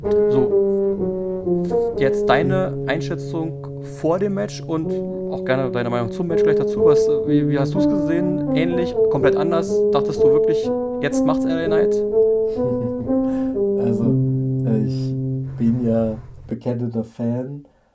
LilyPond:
\new Staff \with { instrumentName = "tuba" } { \time 4/4 \tempo 4 = 124 gis4 g4 fis4 f8 ais8 | gis4 cis2.~ | cis2 fis2~ | fis4 gis4 a4 d4 |
d'4. c'8 b8 a8 g4 | gis4 a4 b4 c'4 | gis4 a4 b4 c'4 | g4 c2. | }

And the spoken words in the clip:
so, jetzt deine Einschätzung vor dem Match und auch gerne deine Meinung zum Match gleich dazu. Was, wie, wie hast du es gesehen? Ähnlich, komplett anders? Dachtest du wirklich, jetzt macht's LA Knight? also, ich bin ja bekennender Fan